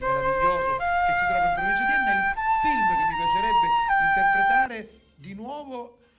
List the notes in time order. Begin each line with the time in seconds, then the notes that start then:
0.01 C5
0.79 F5
1.56 G5
2.36 A5
3.11 A#5
3.89 G5